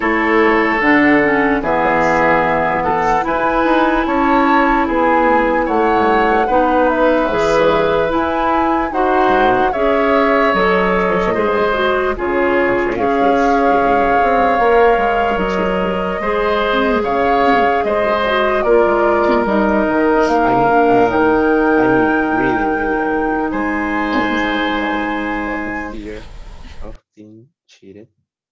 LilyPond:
<<
  \new Staff \with { instrumentName = "flute" } { \time 4/4 \tempo 4 = 74 cis''4 fis''4 e''4. fis''8 | gis''4 a''4 gis''4 fis''4~ | fis''8 e''4. gis''4 fis''4 | e''4 dis''2 cis''4 |
f''2. dis''4~ | dis''4 f''4 dis''4 d''4 | dis''4 f''4 g''2~ | g''4 gis''2. | }
  \new Staff \with { instrumentName = "oboe" } { \time 4/4 a'2 gis'4. a'8 | b'4 cis''4 gis'4 cis''4 | b'2. c''4 | cis''2 c''4 gis'4 |
cis''1 | c''4 cis''4 c''4 ais'4~ | ais'1~ | ais'4 c''2. | }
  \new Staff \with { instrumentName = "clarinet" } { \time 4/4 e'4 d'8 cis'8 b2 | e'1 | dis'4 gis'4 e'4 fis'4 | gis'4 a'4 gis'8 fis'8 f'4 |
gis'2 ais'2 | gis'2~ gis'8 fis'8 f'4 | dis'4. d'8 dis'2~ | dis'1 | }
  \new Staff \with { instrumentName = "bassoon" } { \time 4/4 a4 d4 e2 | e'8 dis'8 cis'4 b4 a4 | b4 e4 e'4 dis'4 | cis'4 fis4 gis4 cis4 |
cis'4. c'8 ais8 gis8 fis4 | gis4 cis4 gis4 ais16 gis8. | g8 dis8 ais4 dis2~ | dis4 gis2. | }
>>